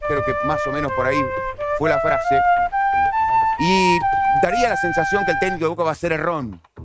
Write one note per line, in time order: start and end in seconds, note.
0.01 0.87 D5
0.87 1.54 C5
1.58 1.80 D5
1.82 2.24 E5
2.24 2.69 F5
2.71 3.11 G5
3.11 3.56 A5
3.57 4.01 A#5
4.01 4.46 G5
4.49 4.68 F5
4.68 5.57 G5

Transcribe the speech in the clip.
Creo que más o menos por ahí fue la frase. Y daría la sensación que el técnico de Boca va a ser errón.